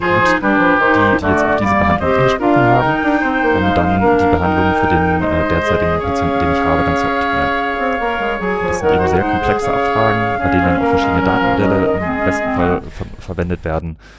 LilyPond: <<
  \new Staff \with { instrumentName = "flute" } { \time 4/4 \tempo 4 = 150 c''4 b'4 c''4 d''4~ | d''4 dis''4 f''4 g''4~ | g''4 f''2 g''4~ | g''4 dis''2 f''4~ |
f''1~ | f''4 gis''4 fis''2 | f''1 | fis''8 f''8 dis''2. | }
  \new Staff \with { instrumentName = "oboe" } { \time 4/4 gis'4 g'2 fis'4 | d''4 c''4 ais'2 | c''2 ais'2~ | ais'4 c''2 cis''4~ |
cis''1~ | cis''2~ cis''8 c''16 ais'16 c''4 | cis''2 gis'4 ais'4~ | ais'2 gis'4. fis'8 | }
  \new Staff \with { instrumentName = "clarinet" } { \time 4/4 f'8 dis'8 d'4 dis'4 a4 | ais4 g'4 f'4 dis'4~ | dis'2 d'4 dis'4~ | dis'2 gis'2~ |
gis'1 | ais'4 gis'4 ais'8 fis'8 dis'8 gis'8~ | gis'2 cis'2~ | cis'2 c'8 cis'8 c'4 | }
  \new Staff \with { instrumentName = "bassoon" } { \time 4/4 f4 g8 f8 dis4 d4 | g4 c'4 d'4 dis'8 d'8 | c'8 ais8 gis4 ais4 dis4~ | dis4 gis2 cis'4~ |
cis'2.~ cis'8 c'8 | ais8 gis8 fis8 f8 dis4 gis4 | cis2 cis'8 c'8 ais8 gis8 | fis8 f8 fis8 dis8 gis2 | }
>>